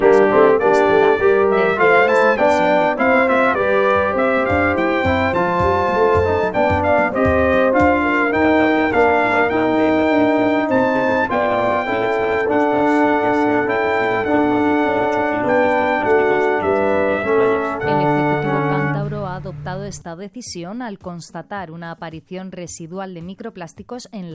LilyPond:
<<
  \new Staff \with { instrumentName = "trumpet" } { \time 4/4 \tempo 4 = 101 g'4 d''4. e''8 f''8 a''8 | g''4 f''8 e''8 d''4 e''8 f''8 | g''4 a''2 g''8 f''8 | dis''4 f''4 g''4 f''4 |
g''2 a''4 g''4~ | g''4 fis''2 g''4 | fis''2 g''4 fis''4 | e''2 fis''2 | }
  \new Staff \with { instrumentName = "horn" } { \time 4/4 d'4 g'4 ais'4 c''4 | d''4 c''4 b'4 c''4~ | c''2. d''4 | c''4. ais'2~ ais'8~ |
ais'2 c''4 d''4 | a'1~ | a'2 b'4 fis'4 | b'4 a'2. | }
  \new Staff \with { instrumentName = "trombone" } { \time 4/4 ais8 c'8 d'4 g'4 f'8 e'8 | d'4 e'8 f'8 g'2~ | g'8 e'8 f'4. dis'8 d'4 | g'4 f'4 dis'4 d'4 |
dis'2. f'4 | e'4 d'2 e'4 | d'1~ | d'4 cis'4 d'4 cis'4 | }
  \new Staff \with { instrumentName = "tuba" } { \time 4/4 g8 a8 ais8 a8 g4 a4 | b4 c'4 g4 c'8 d'8 | e'8 c'8 f8 g8 a4 b4 | c'4 d'4 dis'4 ais4 |
dis'4 d'4 c'4 b4 | cis'4 d'2 cis'4 | d'4 cis'4 b4 a4 | g4 a4 d2 | }
>>